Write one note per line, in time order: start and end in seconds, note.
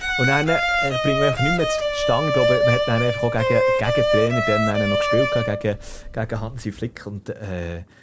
0.00 0.45 F#5
0.47 0.90 F5
0.90 1.35 D#5
1.37 1.58 F5
1.58 1.80 D#5
1.80 3.37 D5
3.37 3.82 C5
3.84 4.29 D5
4.29 4.73 E5
4.73 5.64 D5